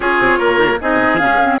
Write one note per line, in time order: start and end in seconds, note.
0.00 0.18 C#4
0.00 0.79 F4
0.00 0.38 G#4
0.00 0.80 C#5
0.18 0.39 C4
0.38 0.79 A#3
0.38 0.79 A#4
0.80 1.20 C4
0.80 1.19 D#4
0.80 1.58 G#4
0.80 1.17 D#5
1.17 1.39 C#4
1.17 1.58 C#4
1.17 1.58 F5
1.42 1.58 C4